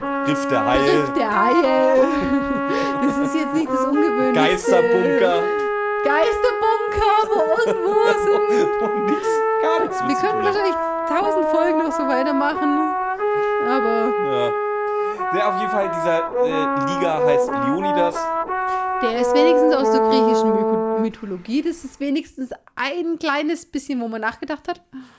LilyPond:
\new Staff \with { instrumentName = "trombone" } { \time 4/4 \tempo 4 = 91 cis'2 f'8 dis'8 cis'4~ | cis'4. c'8 gis'4 ais'4 | gis'2. a'4 | gis'2 a'4 fis'4 |
e'4 dis'4 e'4 fis'4 | gis'2. fis'4 | e'8. b16 cis'4 b8 cis'8 d'8 e'8 | fis'4 b4 a2 | }